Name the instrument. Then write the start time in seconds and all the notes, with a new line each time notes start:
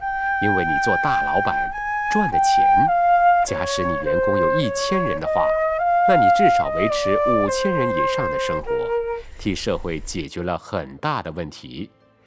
flute
0.00 G5
1.72 G#5
2.31 G5
2.87 F5
3.46 C#5
4.05 C5
4.61 C#5
5.23 D#5
5.78 F5
6.63 D#5
6.89 D5
7.47 C5
8.65 A#4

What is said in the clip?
因为你做大老板赚的钱，假使你员工有一千人的话，那你至少维持五千人以上的生活，替社会解决了很大的问题。